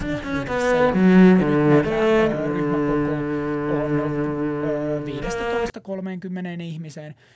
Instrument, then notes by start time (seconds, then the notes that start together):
cello
0.00 D4
0.23 C#4
0.47 B3
0.93 F#3
1.40 D3
1.84 A3
2.32 D3
5.22 A#3